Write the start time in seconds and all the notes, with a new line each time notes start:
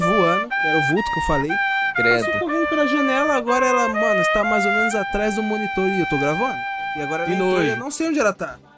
0.00 D5
0.50 G5
0.96 A#5
1.48 G5
1.94 F5
2.21 D#5
2.47 D5
3.47 C5
3.93 D#5
4.42 F5
4.90 G5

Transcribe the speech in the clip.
Voando. Era o vulto que eu falei. Passou Credo. correndo pela janela, agora ela, mano, está mais ou menos atrás do monitor e eu tô gravando. E agora ela Que entrou e eu não sei onde ela tá.